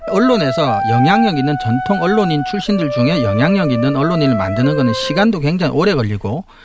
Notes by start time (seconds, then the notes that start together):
0.00 E5
0.65 G5
1.30 F#5
2.65 D5
3.98 E5
4.62 C5